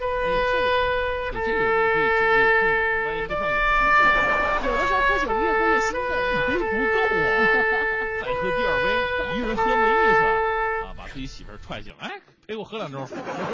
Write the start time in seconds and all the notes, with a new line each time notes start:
0.00 B4
1.34 A4
3.29 D5
4.62 C#5
5.27 A4
5.93 B4
6.59 A4
8.25 B4
9.56 A4